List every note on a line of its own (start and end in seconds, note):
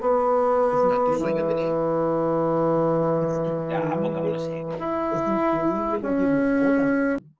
0.00 1.18 B3
1.18 4.78 E3
4.78 5.98 E4
6.02 7.18 C#4